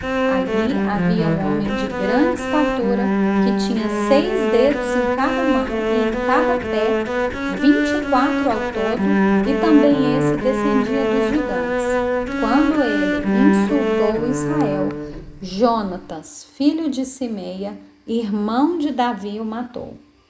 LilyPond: \new Staff \with { instrumentName = "cello" } { \time 4/4 \tempo 4 = 127 c'4 a8 g8 f8 e8 d8 c'8 | b4 c'4 g2 | gis4 a4 b4 c'4 | a4 b4 a4 b8 cis'8 |
d'4 cis'4 b8 a8 g4 | a4 d4 gis4 a4 | b2 cis'4 d'4 | g4 a4 d2 | }